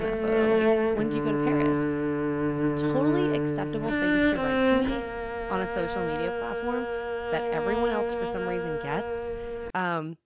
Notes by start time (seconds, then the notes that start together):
0.00 A3
0.98 D3
3.88 D4
4.36 C4
4.88 A#3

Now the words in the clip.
in that photo. Like, when did you go to Paris? Totally acceptable things to write to me on a social media platform that everyone else for some reason gets. Um,